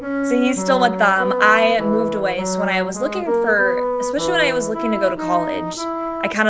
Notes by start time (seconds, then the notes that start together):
0.00 C#4
0.55 F#3
1.16 B3
1.77 E3
2.36 F#3
2.93 G#3
3.25 A#3
3.55 B3
4.16 E3
4.72 E4
5.17 D#4
5.76 E4